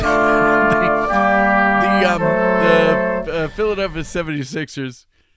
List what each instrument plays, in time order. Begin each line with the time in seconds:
0.00 bassoon D3, clarinet A3, oboe F4, flute D5
1.08 bassoon G3, clarinet A#3, oboe G4
2.17 bassoon F#3, clarinet A3, oboe A4, flute C5